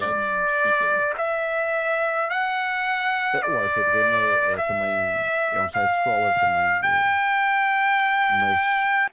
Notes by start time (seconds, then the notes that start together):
0.00 D5
1.17 E5
2.30 F#5
3.42 D5
4.57 E5
5.73 F5
6.82 G5